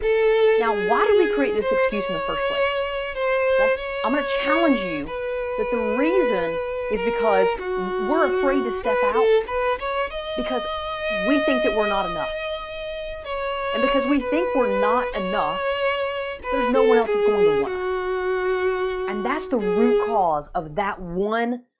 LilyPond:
\new Staff \with { instrumentName = "violin" } { \time 4/4 \tempo 4 = 95 a'4 gis'4. c''8 cis''4~ | cis''4 c''4 cis''2 | b'2. ais'4 | fis'2 b'8 a'8 b'8 cis''8 |
dis''1~ | dis''4 cis''4. b'4. | cis''2 b'8 a'8 gis'4 | fis'2. gis'4 | }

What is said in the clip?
Now, why did we create this excuse in the first place? Well, I'm going to challenge you that the reason is because we're afraid to step out because we think that we're not enough. And because we think we're not enough, there's no one else that's going to want us. And that's the root cause of that one